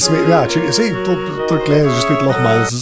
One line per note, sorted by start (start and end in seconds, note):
0.00 0.46 C#4
0.00 0.91 F4
0.00 0.44 G#4
0.00 1.36 C#5
0.44 0.89 A#3
0.44 1.58 A#4
0.89 1.35 F#3
0.89 1.80 F#4
1.36 1.81 D#3
1.36 1.82 D#5
1.59 1.82 C5
1.80 2.27 C#3
1.80 2.25 G#4
1.80 2.28 C#5
1.80 2.29 E5
2.27 2.69 F#3
2.27 2.69 A4
2.27 2.69 D#5
2.27 2.69 F#5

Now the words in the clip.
sme, ja, če, sej, to, to je že spet lahko malo z